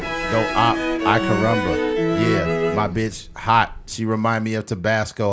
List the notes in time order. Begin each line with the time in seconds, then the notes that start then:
0.00 E4 B4 E5 G#5
0.25 D#4
0.51 C#4 E4
0.73 B3 D#5
0.98 A3 C#5 F#5
1.20 F#3
1.45 B3 D#4 B4
1.70 A4
1.95 E3 E4 E5
2.20 F#4
2.43 B3 G#4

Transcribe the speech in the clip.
Go op. Ay caramba. Yeah, my bitch hot. She remind me of Tabasco.